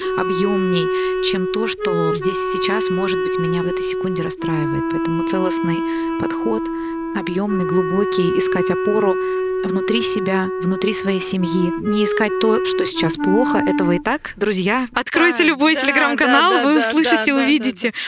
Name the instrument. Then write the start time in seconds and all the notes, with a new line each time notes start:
clarinet
0.00 F#4
1.77 G#4
2.18 F#4
4.37 E4
7.45 F#4
11.37 E4
11.81 G#4
12.24 F#4
12.92 E4
13.15 D4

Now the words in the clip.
объемней, чем то, что здесь сейчас, может быть, меня в этой секунде расстраивает. Поэтому целостный подход, объемный, глубокий, искать опору внутри себя, внутри своей семьи. Не искать то, что сейчас плохо, этого и так. Друзья, откройте да, любой да, телеграм-канал, да, вы да, услышите, да, увидите.